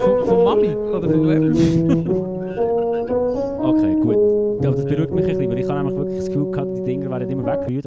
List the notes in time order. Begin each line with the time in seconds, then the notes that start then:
0.00 B3
0.26 A#3
0.50 G#3
1.05 D#3
1.53 E3
2.07 F#3
2.56 A#3
3.08 B3
3.34 C#4
3.59 D#4
4.07 G#3
4.59 C#3
5.11 F#3
7.42 C#4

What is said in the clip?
Von, von Mami? Oder von wem? Überfällig. Okay, gut. Aber das beruhigt mich ein bisschen, weil ich habe nämlich wirklich das Gefühl gehabt, die Dinger werden immer weggerührt.